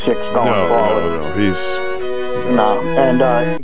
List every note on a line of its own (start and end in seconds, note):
0.00 1.20 G#3
0.00 1.20 G#4
0.00 1.20 B4
0.00 0.38 D#5
0.38 1.18 E5
1.20 2.00 A#3
1.20 2.80 F#4
1.20 2.00 C#5
1.20 2.00 F#5
2.00 2.80 B3
2.00 3.58 B4
2.00 2.80 D#5
2.80 3.58 E3
2.80 3.21 E4
2.80 3.58 G#5
3.21 3.58 D#4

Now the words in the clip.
6th going no, forward. no, no, he's. No. And uh, he